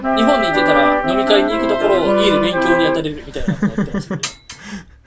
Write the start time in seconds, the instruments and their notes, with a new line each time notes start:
0.00 clarinet C4, bassoon C4, oboe G4, flute E5
0.49 bassoon B3, clarinet D4, flute D5
1.01 bassoon C4, clarinet C4, flute E5
1.25 clarinet D4
1.48 clarinet E4, oboe C5
1.56 bassoon C3
1.78 bassoon D3, clarinet F4
1.91 bassoon C3
2.00 bassoon G3, oboe B4, flute D5
2.51 bassoon C3, clarinet E4, oboe G4, flute C5